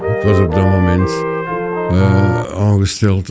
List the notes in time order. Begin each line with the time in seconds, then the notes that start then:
0.00 G3 A#3 G4 D#5
0.23 A3 C4
0.48 A#3 D4 F4 D5
0.77 A#4
0.97 E3 G4 C5
1.46 F3 F4 A4
1.74 D#4
1.96 A#2 D4 F4 A#4